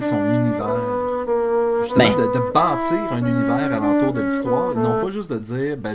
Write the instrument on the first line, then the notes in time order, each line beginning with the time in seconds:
bassoon
0.00 D4
0.64 B3
1.26 A#3
1.88 B3
2.55 E4
3.20 C#4
3.80 D4
4.12 C#4
4.44 B3
4.74 A3